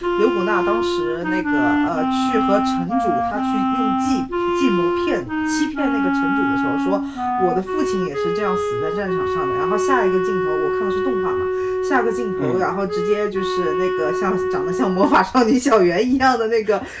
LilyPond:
\new Staff \with { instrumentName = "clarinet" } { \time 4/4 \tempo 4 = 126 f'2~ f'8 dis'8 d'4 | c'2 ais4 c'4~ | c'4 f'2 dis'4 | cis'2. b4 |
fis'4 gis'2 fis'4~ | fis'1~ | fis'2. gis'4 | fis'1 | }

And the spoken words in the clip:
刘古娜当时那个呃去和城主他去用计计谋骗欺骗那个城主的时候说，我的父亲也是这样死在战场上的。然后下一个镜头我看的是动画嘛，下个镜头然后直接就是那个像长得像魔法少女小圆一样的那个